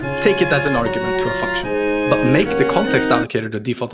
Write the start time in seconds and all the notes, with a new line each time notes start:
0.00 C#3 F4 C#5 G#5
0.81 F#3 F#4 A#5
1.24 F4
1.62 G#3 D#4 C5 G#5
2.44 A#3 C#4 A#4 F#5
2.84 C4 D#4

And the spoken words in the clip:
take it as an argument to a function, but make the context allocator the default